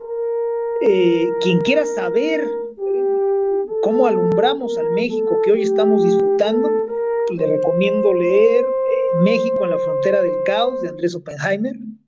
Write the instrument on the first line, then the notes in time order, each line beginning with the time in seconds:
horn
0.00 A#4
2.77 G4
3.67 A4
4.59 A#4
5.09 A4
5.53 G4
6.42 A4
6.88 A#4
7.37 C5